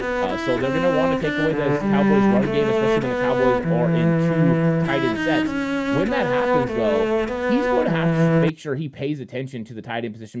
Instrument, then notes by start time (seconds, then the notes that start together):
cello
0.00 B3
0.29 E4
0.60 C4
1.23 D4
1.51 D3
1.80 G3
2.45 A3
3.02 B3
3.63 E3
4.85 E4
5.15 D#4
5.46 C#4
6.07 B3
6.67 A3
7.28 B3
7.86 E3